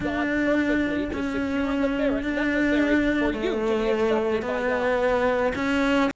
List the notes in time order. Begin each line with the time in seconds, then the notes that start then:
0.00 D4
1.12 C#4
2.22 D4
3.33 A3
4.41 B3
5.55 C#4